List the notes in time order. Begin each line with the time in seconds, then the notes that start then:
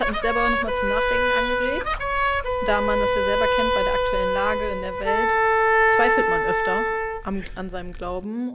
0.00 C#5
0.13 D#5
0.21 C#5
0.66 B4
1.84 D#5
1.99 C#5
2.44 B4
5.05 A4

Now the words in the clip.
hat mich selber nochmal zum Nachdenken angeregt, da man das ja selber kennt bei der aktuellen Lage in der Welt, zweifelt man öfter am, an seinem Glauben